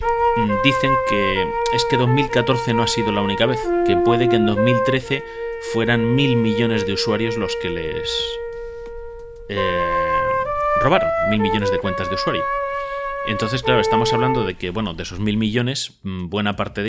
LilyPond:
\new Staff \with { instrumentName = "flute" } { \time 4/4 \tempo 4 = 132 ais'4 c''2 ais'4~ | ais'8 a'8 ais'2~ ais'8 a'8 | f'2 c''4 ais'4~ | ais'1~ |
ais'1~ | ais'4 c''2 d''4 | e''4 a'8 b'8 cis''2~ | cis''2 a'2 | }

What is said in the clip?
dicen que es que 2014 no ha sido la única vez, que puede que en 2013 fueran mil millones de usuarios los que les eh, robaron, mil millones de cuentas de usuario. Entonces, claro, estamos hablando de que, bueno, de esos mil millones, mm, buena parte de